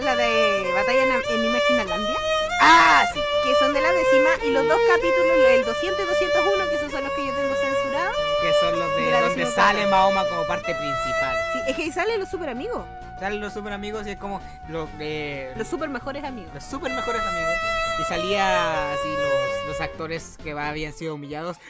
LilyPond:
\new Staff \with { instrumentName = "violin" } { \time 4/4 \tempo 4 = 96 d''4 c''4 d''4 dis''4 | f''4 d''4 c''4 ais'4 | c''4 d''2 cis''4~ | cis''4 d''4 cis''4 d''4~ |
d''4 e''2 fis''4~ | fis''1~ | fis''2. e''4~ | e''4 dis''4 cis''2 | }